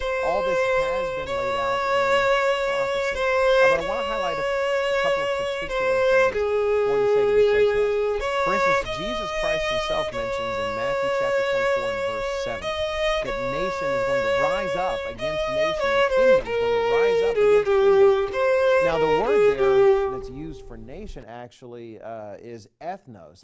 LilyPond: \new Staff \with { instrumentName = "violin" } { \time 4/4 \tempo 4 = 95 c''2 cis''2~ | cis''4 c''4 cis''2~ | cis''4 c''4 gis'2~ | gis'4 cis''4 dis''2 |
cis''1 | dis''4 cis''2. | dis''4 cis''8 c''8 ais'4. gis'8 | g'4 c''4 ais'8 gis'8 g'4 | }